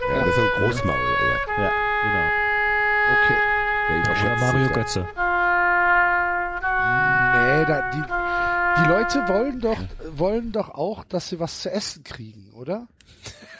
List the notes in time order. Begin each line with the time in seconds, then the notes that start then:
0.00 B4
0.75 C#5
1.47 G#4
5.16 F4
6.61 F#4
8.08 F4